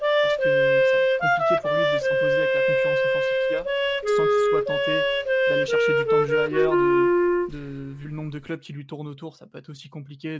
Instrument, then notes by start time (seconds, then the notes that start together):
clarinet
0.00 D5
0.38 C5
1.19 F5
1.39 E5
1.63 D5
2.01 C5
3.64 C#5
4.03 G#4
4.65 C#5
5.25 C5
5.67 A#4
6.05 A4
6.28 A#4
6.50 F#4
6.68 F4